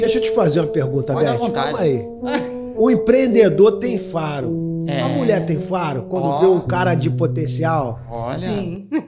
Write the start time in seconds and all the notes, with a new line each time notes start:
0.00 A3
1.10 A#3
2.21 B3
2.74 A3
3.29 G3
3.84 F#3
4.41 E3
5.52 F#3
6.65 B2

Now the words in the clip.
Deixa eu te fazer uma pergunta, Pode Beth. vontade. Calma aí. O empreendedor tem faro. É. A mulher tem faro quando oh. vê um cara de potencial? Olha. Sim.